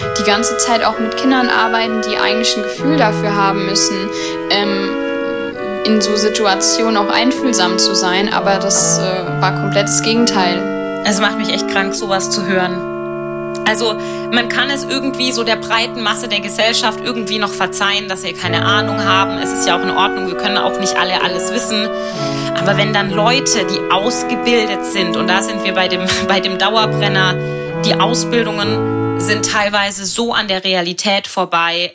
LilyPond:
<<
  \new Staff \with { instrumentName = "clarinet" } { \time 4/4 \tempo 4 = 65 e''4. fis''8 dis''4 b'4~ | b'4 cis''4 d''4 e''8 d''8 | cis''4 d''4 f''4 e''4~ | e''4 d''2.~ |
d''1 | e''4 fis''4 d''4 cis''8 d''8 | e''4 b'2 cis''4~ | cis''4 b'2 a'4 | }
  \new Staff \with { instrumentName = "clarinet" } { \time 4/4 b'4 cis''4 b'4 gis'4~ | gis'4 ais'4 b'2 | a'2. ais'4 | a'8 g'8 f'2.~ |
f'2 fis'2 | a'4 fis'2. | e'8 fis'8 gis'4 e'2 | fis'2 e'2 | }
  \new Staff \with { instrumentName = "clarinet" } { \time 4/4 gis'4 fis'2 e'4~ | e'2 fis'4 e'4~ | e'4 a4 d'2 | cis'4 a2.~ |
a1 | cis'2 b4 a4~ | a4 e'4 b4 a4~ | a2 gis4 cis'4 | }
  \new Staff \with { instrumentName = "double bass" } { \time 4/4 gis4 ais4 b4 e4 | e'8 dis'8 cis'4 b8 a8 gis4 | a4 f8 e8 d4 g4 | a4 d2.~ |
d1 | a,4 ais4 b4 fis4 | cis8 d8 e8 fis8 gis4 a4 | fis4 d4 e4 a,4 | }
>>